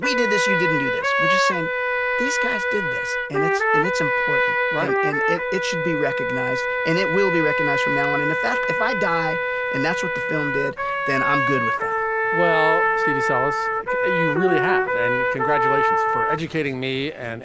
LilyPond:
\new Staff \with { instrumentName = "trumpet" } { \time 4/4 \tempo 4 = 117 b'2 cis''4 b'4~ | b'2~ b'8 g'8 a'8 b'8~ | b'4. g'8 a'8 b'4.~ | b'1~ |
b'1~ | b'4 cis''2 a'4~ | a'2. b'4 | fis'4 b'4 a'2 | }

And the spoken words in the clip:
we did this you didn't do this we're just saying these guys did this and it's and it's important Right. and, and it, it should be recognized and it will be recognized from now on and if that if i die and that's what the film did then i'm good with that Well, Stevie Salas, you really have, and congratulations for educating me and